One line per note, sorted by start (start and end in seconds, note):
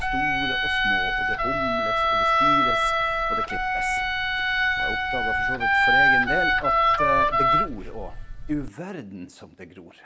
0.00 1.37 F#5
1.37 3.47 E5
3.48 5.58 F#5
5.59 6.26 G5
6.26 6.61 F#5
6.63 6.98 E5
6.98 7.31 D5
7.31 7.66 E5